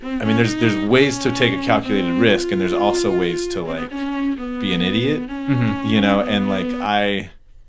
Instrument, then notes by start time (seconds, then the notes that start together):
viola
0.02 C4
0.23 C#4
0.42 D#4
0.91 C#4
1.83 C4
2.28 F4
3.66 C4
3.76 B3
3.91 C#4
4.37 B3
5.28 C#4
6.19 B3